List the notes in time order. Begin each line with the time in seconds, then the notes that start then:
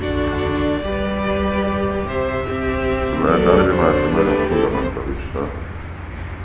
0.00 D3 D4 F#4 D5
0.83 G3 G4 B4
2.04 C3 C5 E5
2.45 C4 G4
3.26 F#3 A4 D5
3.39 A3
3.68 D3 D4 F#4 C5
4.11 G3 G4 B4
4.30 A3
4.49 C4 E4 A4
4.68 A3 C4 B4
4.82 C5